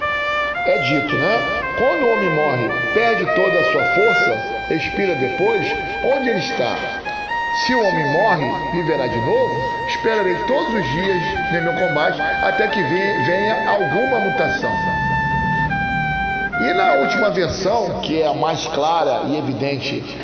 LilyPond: \new Staff \with { instrumentName = "trumpet" } { \time 4/4 \tempo 4 = 111 d''4 f''4 d''4 c''4~ | c''4 d''4 dis''4 f''4 | g''1~ | g''4 gis''8 ais''4 a''4 ais''8~ |
ais''1~ | ais''8 a''8 g''8 fis''4 g''4 a''8~ | a''4. g''4. a''4~ | a''4 g''4. f''4. | }